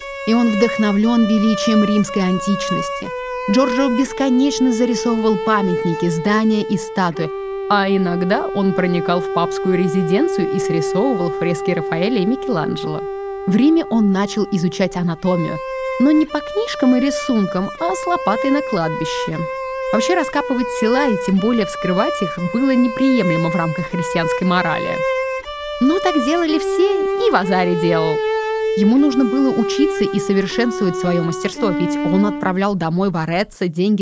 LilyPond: \new Staff \with { instrumentName = "violin" } { \time 4/4 \tempo 4 = 59 cis''4 d''4 cis''4 b'4 | a'2. g'4~ | g'1~ | g'2. c''4 |
d''4. c''4 b'8 c''4 | b'4 d''4 c''4. b'8 | c''4 d''4 g'4 a'4~ | a'8 g'4. fis'4 d'4 | }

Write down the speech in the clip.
И он вдохновлен величием римской античности. Джорджо бесконечно зарисовывал памятники, здания и статуи, а иногда он проникал в папскую резиденцию и срисовывал фрески Рафаэля и Микеланджело. В Риме он начал изучать анатомию, но не по книжкам и рисункам, а с лопатой на кладбище. Вообще раскапывать тела и тем более вскрывать их было неприемлемо в рамках христианской морали. Но так делали все, и Вазари делал. Ему нужно было учиться и совершенствовать свое мастерство, ведь он отправлял домой в Ореца деньги